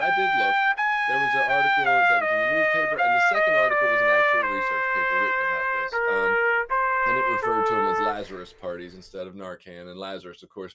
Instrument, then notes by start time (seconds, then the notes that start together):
trumpet
0.00 G5
0.76 G#5
1.49 G5
1.86 F5
2.21 D#5
2.97 F5
3.34 D#5
3.70 D5
4.42 C5
5.92 A#4
6.69 C5
7.42 A4